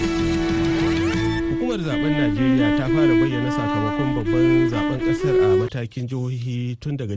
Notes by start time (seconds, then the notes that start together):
0.00 E4
1.89 D4
2.36 C4
2.59 D4
2.87 E4
3.30 D4
4.25 E4
4.73 D4
5.00 E4
5.19 F#4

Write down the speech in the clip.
Hukumar zaɓen Najeriya ta fara bayyana sakamakon babban zaɓen ƙasar a matakin jihohi tun daga